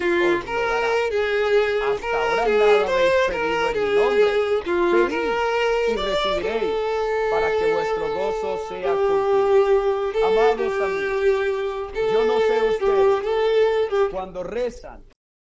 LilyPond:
\new Staff \with { instrumentName = "violin" } { \time 4/4 \tempo 4 = 136 f'4 ais'4. gis'4.~ | gis'8 ais'4 gis'4 c''4 ais'8~ | ais'8 gis'2 f'4 ais'8~ | ais'4. d''4 a'4.~ |
a'1 | g'2. a'4 | g'2. a'4~ | a'4 g'4 a'4. g'8 | }